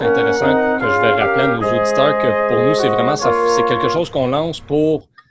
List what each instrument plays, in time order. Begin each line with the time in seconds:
0.00 tuba A#3, trombone C#4, horn A#4, trumpet F#5
0.40 tuba C4, trombone D#4
0.80 tuba C#4, trombone F4, horn G#4, trumpet F5
1.19 trombone G4, horn A#4
1.60 tuba G#3, trombone G#4, horn C5, trumpet D#5
2.78 trombone F#4
3.17 tuba A#3, trombone F4, horn A#4, trumpet C#5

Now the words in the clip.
intéressant que je vais rappeler à nos auditeurs que pour nous, c'est vraiment, c'est quelque chose qu'on lance pour